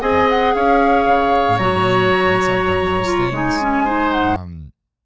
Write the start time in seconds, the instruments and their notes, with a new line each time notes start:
0.00 bassoon C4, clarinet G#4, oboe D#5, flute G#5
0.29 flute F#5
0.54 bassoon C#4, oboe C#5, flute F5
1.06 bassoon C#3
1.58 bassoon F#3, clarinet F#4, flute A#5
3.03 clarinet F4
3.31 bassoon G#3, clarinet D#4, flute G#5
3.60 clarinet C#4
3.84 clarinet D#4, oboe C5
4.12 flute F#5